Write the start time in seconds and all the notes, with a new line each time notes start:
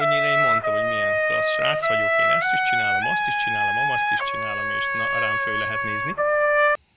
0.00 E5
0.62 D#5
1.81 E5
2.41 F#5
3.01 G#5
4.19 C#5
6.17 D5